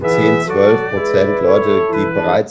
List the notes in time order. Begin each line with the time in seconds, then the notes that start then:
0.00 E3 B3 G#4 E5
0.45 F#3 F#4 A4 D5
0.94 G#3 E4 B4
1.41 A3 C#5
1.65 A4
1.89 E3 B4
2.14 D4 G#4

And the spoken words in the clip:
10, 12 Prozent Leute, die bereit